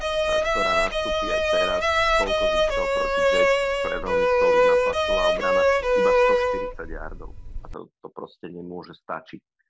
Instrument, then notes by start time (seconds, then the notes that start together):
violin
0.00 D#5
0.44 E5
0.91 D#5
1.80 E5
2.26 D#5
2.69 C#5
4.06 B4
4.92 D#5
5.40 C#5
5.82 B4